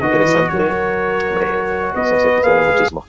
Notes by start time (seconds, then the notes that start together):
0.00 D#3 F#4 B4 D#5
0.23 E3
0.48 F#3 A#4 C#5
1.94 B3 B4 D#5
2.42 A#3 G#4 F5
2.67 G#3